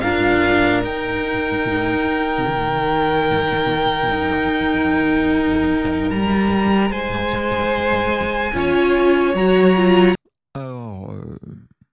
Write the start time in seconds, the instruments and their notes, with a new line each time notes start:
0.00 cello D4, viola F4, violin A#4 F5
0.82 viola D#4, cello D#4, violin G5
2.46 cello D#3
4.08 cello D#4
6.10 cello G3, violin A#5
6.90 cello G#3, violin C5 G#5
8.53 cello C#4, viola F4, violin C#5
9.34 cello F#3, viola F#4, violin A#5
9.75 viola F4